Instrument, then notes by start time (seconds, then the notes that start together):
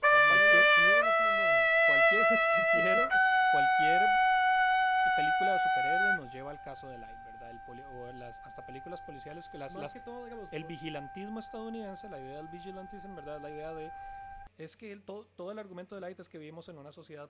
trumpet
0.02 D5
1.02 E5
3.10 F#5
6.20 G5